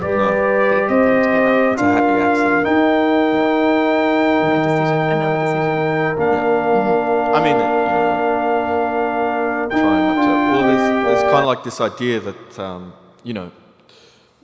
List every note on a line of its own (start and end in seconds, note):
0.00 0.88 G3
0.00 1.75 G4
0.00 0.89 B4
0.00 0.88 D5
0.88 1.76 C4
0.88 1.77 C5
0.88 1.76 D#5
1.75 2.65 D4
1.75 2.63 F4
1.75 10.57 A#4
1.75 2.64 F5
2.63 6.16 D#4
2.63 4.40 D#4
2.63 6.17 G5
4.40 6.16 D#3
6.16 9.69 A#3
6.16 9.70 D4
6.16 9.69 F5
9.69 10.14 D#4
9.69 10.16 D#4
9.69 11.45 G5
10.14 10.58 D4
10.14 10.60 F4
10.57 11.02 C4
10.57 11.45 G4
10.57 11.01 D#5
11.03 11.45 A#3
11.03 11.45 D5